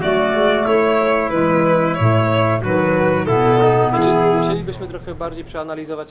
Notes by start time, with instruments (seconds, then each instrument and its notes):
0.00 tuba F#3, clarinet A3, trumpet F#4, violin D5
0.34 tuba G#3
0.65 tuba A3, trumpet E4, violin C#5
1.29 tuba E3, clarinet G#3, violin B4
1.94 tuba A2, clarinet A3, violin C#5
2.61 tuba D#3, clarinet F#3, trumpet F#4, violin B4
3.25 tuba B2, clarinet B3, trumpet E4, violin A4
3.61 trumpet D#4
3.92 tuba E3, trumpet E4, violin G#4